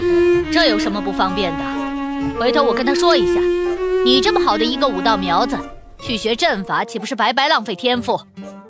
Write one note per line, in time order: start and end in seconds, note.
0.00 0.44 F4
0.44 0.91 D#4
0.94 2.35 C#4
2.35 2.82 A#3
2.83 3.77 F4
3.77 4.24 F#4
4.25 4.49 F4
4.50 4.72 D#4
4.72 5.66 C#4